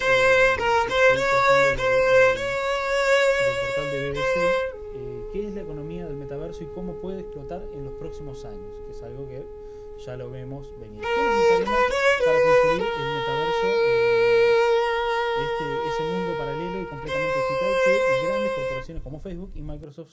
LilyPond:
\new Staff \with { instrumentName = "violin" } { \time 4/4 \tempo 4 = 102 c''4 ais'8 c''8 cis''4 c''4 | cis''2. c''4 | gis'1~ | gis'1~ |
gis'2~ gis'8. ais'4 b'16~ | b'16 cis''8 b'4 ais'2~ ais'16~ | ais'1~ | ais'4 c''2. | }